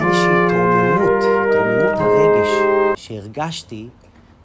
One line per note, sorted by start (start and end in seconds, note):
0.00 0.99 F3
0.00 1.48 F4
0.00 0.99 G#4
0.00 0.49 D5
0.49 0.98 C5
0.99 1.97 G3
0.99 1.97 A#4
1.48 2.95 D#4
1.98 2.95 G#3
1.98 2.47 G#4
1.98 2.95 C5
2.47 2.95 G4